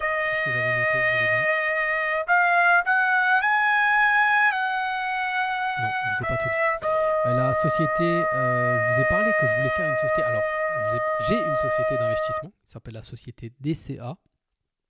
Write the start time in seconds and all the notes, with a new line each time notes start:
0.00 D#5
2.27 F5
2.85 F#5
3.41 G#5
4.52 F#5
6.22 E5
6.82 D#5